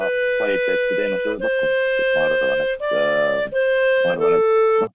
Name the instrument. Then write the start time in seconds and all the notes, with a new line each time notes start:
clarinet
0.00 B4
1.40 C5
2.79 D5
3.51 C5
4.18 A4